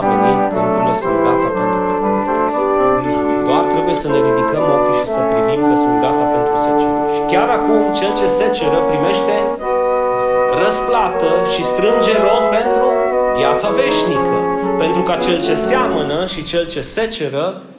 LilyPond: <<
  \new Staff \with { instrumentName = "flute" } { \time 4/4 \tempo 4 = 119 g'4 a'4 c''2 | b'8 c''8 d''4 a'2 | c''4 d''4 e''4 fis''4~ | fis''1~ |
fis''2. dis''4~ | dis''2 cis''4 dis''4 | e''4 fis''8 e''8 dis''4 cis''4~ | cis''4 a'4 gis'8 fis'4. | }
  \new Staff \with { instrumentName = "horn" } { \time 4/4 d'2 g'4 a'4~ | a'8 g'16 fis'16 g'4 fis'2 | a'4 fis'4 a'2~ | a'1 |
b'4 cis''2 b'4~ | b'2 cis''4 b'4~ | b'4 cis''4 b'8 a'8 gis'4~ | gis'4. fis'8 f'4 cis'4 | }
  \new Staff \with { instrumentName = "saxophone" } { \time 4/4 b4 a4 e'4 d'4~ | d'1 | e'4 d'4 cis'4 d'4~ | d'1~ |
d'4 cis'2 fis'4~ | fis'1 | gis'4 fis'2 e'8 dis'8 | cis'2 b8 a4. | }
  \new Staff \with { instrumentName = "bassoon" } { \time 4/4 g4 fis4 e4 fis4 | g8 a8 b8 c'8 d'2 | a4 b4 a4 d'4 | d2. d'4 |
b4 ais2 b4~ | b2 ais4 b8 ais8 | gis4 ais4 b4 e4 | f4 fis4 cis4 fis,4 | }
>>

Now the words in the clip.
venit, câmpurile sunt gata pentru recoltă. Amin. Doar trebuie să ne ridicăm ochii și să privim că sunt gata pentru seceriș. Chiar acum, cel ce seceră primește răsplată și strânge rod pentru viața veșnică. Pentru ca cel ce seamănă și cel ce seceră